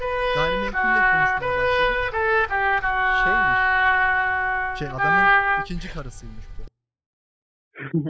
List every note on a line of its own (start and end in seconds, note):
0.00 0.71 B4
0.73 1.41 F#4
1.41 2.11 B4
2.12 2.47 A4
2.49 2.81 G4
2.81 4.93 F#4
4.97 5.68 G4